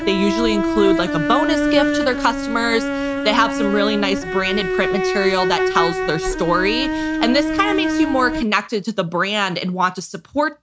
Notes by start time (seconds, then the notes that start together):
0.00 E4
1.05 D4
2.11 C#4
4.21 F#4
6.32 D#4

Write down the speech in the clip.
They usually include like a bonus gift to their customers. They have some really nice branded print material that tells their story. And this kind of makes you more connected to the brand and want to support